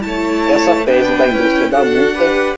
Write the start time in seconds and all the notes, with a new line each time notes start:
0.00 A3 E4 A5
0.07 C#5
0.86 B3 D4 B4 G5
1.29 C#4 E4
1.71 D4 F#4 A4 F#5
2.14 G4 B4